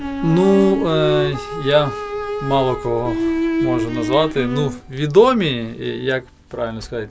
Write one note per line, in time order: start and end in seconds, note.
0.00 0.86 C#4
0.89 1.32 F#4
1.32 3.05 G#4
3.05 3.88 E4
3.88 4.31 D#4
4.35 4.78 B3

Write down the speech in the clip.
Ну, е, я мало кого можу назвати. Ну, відомі, як правильно сказати.